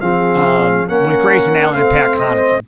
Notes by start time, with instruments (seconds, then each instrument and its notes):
0.00 tuba F3, trombone C4, horn G#4, trumpet F5
0.87 tuba A#3, trombone C#4, horn A#4, trumpet F#5
1.73 tuba A3, trombone C4, horn C5, trumpet F5
2.18 trumpet D#5